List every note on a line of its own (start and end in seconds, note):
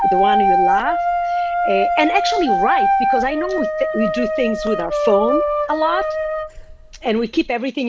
0.00 0.81 G5
0.83 2.44 F5
2.44 3.25 G5
3.27 4.88 D#5
4.88 5.68 D5
5.68 6.49 D#5